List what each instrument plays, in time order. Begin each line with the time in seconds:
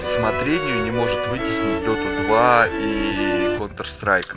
0.00 cello B3, viola F#4, violin B4 D5
0.24 violin E5
0.47 cello A#3, violin C#5 F#5
0.89 cello B3, violin B4 D5
1.36 cello C#4, viola E4, violin A4 E5
1.80 viola D4, cello D4, violin F#5
2.47 violin G5
2.69 cello C#4, viola E4, violin A5
3.14 cello D4, viola F4, violin D5